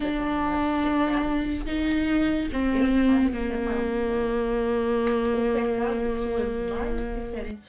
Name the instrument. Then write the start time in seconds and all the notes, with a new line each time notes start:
viola
0.00 D4
1.66 D#4
2.52 C4
3.33 A#3